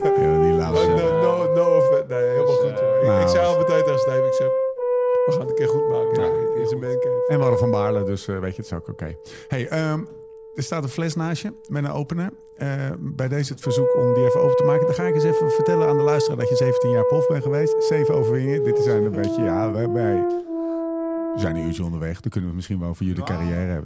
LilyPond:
\new Staff \with { instrumentName = "horn" } { \time 4/4 \tempo 4 = 88 g'4 a'8 b'8 c''4 b'4 | c''2. b'4 | a'2 b'2 | a'1~ |
a'1 | b'2 a'2 | b'4. a'4. gis'4 | e'4 f'4 e'2 | }